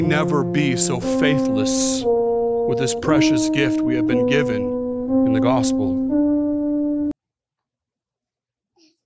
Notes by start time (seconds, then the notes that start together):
0.00 F3
1.02 C4
2.01 A#3
3.06 D#4
4.09 B3
5.08 C4
6.09 D4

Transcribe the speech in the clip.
never be so faithless with this precious gift we have been given in the gospel.